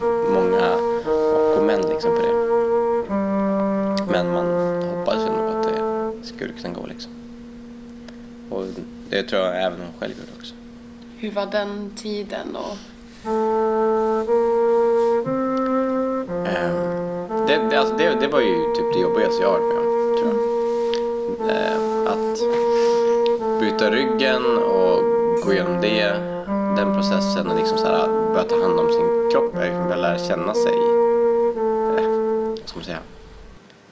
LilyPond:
\new Staff \with { instrumentName = "bassoon" } { \time 4/4 \tempo 4 = 59 ais4 dis4 ais4 g4 | f4 a4 ais2~ | ais1~ | ais4 a4 ais4 c'4 |
f4 a4 ais2~ | ais4 a4 ais4 a4 | ais4 f4 g4 a4 | ais4 f4 ais4 a4 | }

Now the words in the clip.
många och och men liksom på det. Men man hoppas ju ändå på att det skulle kunna gå liksom. Och det tror jag även hon själv gjorde också. Hur var den tiden och ehm, det, det, alltså det, det var ju typ det jobbigaste jag har varit med om, tror jag. Ehm, att byta ryggen och gå igenom det, den processen och liksom så här, börja ta hand om sin kropp, är liksom börja lära känna sig. Eh, vad ska man säga?